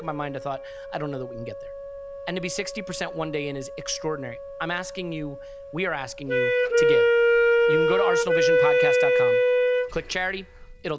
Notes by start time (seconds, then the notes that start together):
0.00 C#5
6.27 B4
6.70 A#4
8.27 B4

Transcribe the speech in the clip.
of my mind, I thought, I don't know that we can get there. And to be 60% one day in is extraordinary. I'm asking you, we are asking you to give. You can go to arsenalvisionpodcast.com, click charity. It'll